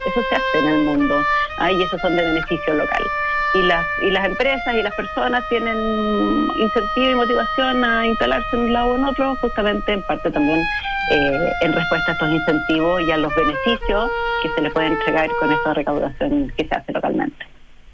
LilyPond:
\new Staff \with { instrumentName = "oboe" } { \time 4/4 \tempo 4 = 122 c''2 d''4 dis''4 | f''4 d''2.~ | d''4 f''4 dis''2~ | dis''1~ |
dis''1~ | dis''4 gis''4 g''4 f''4~ | f''2 dis''4 d''8 c''8 | ais'2 a'4 ais'4 | }